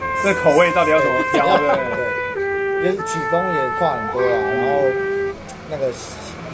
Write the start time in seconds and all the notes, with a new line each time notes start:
0.00 C5
0.26 B4
0.56 C5
1.76 B4
2.35 G4
2.98 A4
4.17 G4